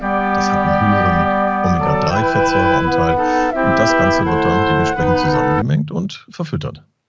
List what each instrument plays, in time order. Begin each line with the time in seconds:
0.00 bassoon G3, clarinet B3, oboe G4, flute D5
1.79 bassoon F#3, oboe A4
2.09 bassoon E3, clarinet E4, oboe B4, flute G5
2.81 bassoon B3, flute F#5
3.15 clarinet D#4, oboe A4
3.51 bassoon C4, clarinet E4, oboe G4, flute E5
3.86 bassoon B3
4.23 bassoon A3, oboe C5, flute F#5
4.95 bassoon B3, clarinet D#4, oboe B4
5.31 oboe A4